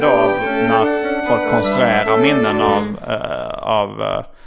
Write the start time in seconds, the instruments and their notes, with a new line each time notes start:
0.00 bassoon B3, horn D4, violin G4, trumpet G5
0.40 horn A3, bassoon C#4, violin A4
0.79 bassoon D4, horn D4, trumpet F#5
1.02 bassoon C#4
1.24 bassoon B3, violin B4
1.43 bassoon A3
1.62 bassoon G3, trumpet E5
2.02 bassoon A3, horn C#4, violin A4
2.24 trumpet D5
2.43 bassoon D3, horn F#4